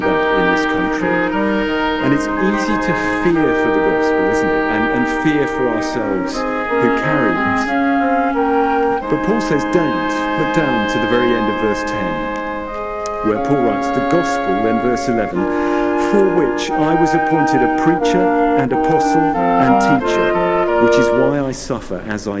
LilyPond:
<<
  \new Staff \with { instrumentName = "flute" } { \time 4/4 \tempo 4 = 90 ais'2. c''4~ | c''4 ais'2.~ | ais'4. dis''2 f''8~ | f''8 g''4 gis''2~ gis''8~ |
gis''2. dis''4 | f''2. gis''4~ | gis''4 g''2 f''4 | g''4 f''4 dis''4 d''4 | }
  \new Staff \with { instrumentName = "oboe" } { \time 4/4 g'4. gis'8 ais'4. gis'16 g'16 | gis'4 g'2.~ | g'4. gis'2~ gis'8~ | gis'8 ais'4 c''2~ c''8~ |
c''1 | cis''2. ais'4~ | ais'1~ | ais'4 a'8 ais'8 c''8 a'8 ais'4 | }
  \new Staff \with { instrumentName = "clarinet" } { \time 4/4 dis'1~ | dis'1~ | dis'2 cis'8 dis'8 c'8 cis'8~ | cis'4. dis'2~ dis'8~ |
dis'2. gis'4~ | gis'2. f'4~ | f'4 dis'2 d'4 | dis'8 d'8 c'4 f'2 | }
  \new Staff \with { instrumentName = "bassoon" } { \time 4/4 dis4. f8 g8 dis8 gis4 | gis,4 dis2.~ | dis8 dis'8 cis'8 c'8 ais8 c'8 gis8 cis'8 | c'8 ais4 gis2~ gis8~ |
gis1 | cis'2. d'4~ | d'4 dis'2 ais4 | dis4 f8 g8 a8 f8 ais4 | }
>>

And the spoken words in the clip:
that in this country. And it's easy to fear for the gospel, isn't it? And, and fear for ourselves who carry it. But Paul says, don't. Look down to the very end of verse 10, where Paul writes, The gospel, then verse 11, for which I was appointed a preacher and apostle and teacher, which is why I suffer as I